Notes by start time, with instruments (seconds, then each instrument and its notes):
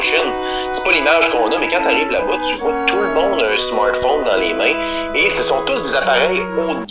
0.00 bassoon D#4, clarinet F#4, oboe B4, flute F#5
0.84 clarinet E4, bassoon E4
0.90 flute G#5
1.30 bassoon D#4
1.70 bassoon C#4, oboe A4, flute A5
2.14 bassoon B3, clarinet D#4, oboe B4, flute G#5
2.57 bassoon A#3, clarinet C#4, oboe C#5, flute F#5
3.04 flute E5
3.43 bassoon B3, clarinet F#4, oboe B4, flute D#5
4.29 bassoon G#3, clarinet E4, flute E5
5.15 bassoon E3, clarinet G#4, flute C#5
6.01 bassoon F#3, clarinet F#4, oboe A#4
6.47 clarinet E4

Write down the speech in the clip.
Chine, c'est pas l'image qu'on a, mais quand tu arrives là-bas, tu vois tout le monde a un smartphone dans les mains. Et ce sont tous des appareils haut de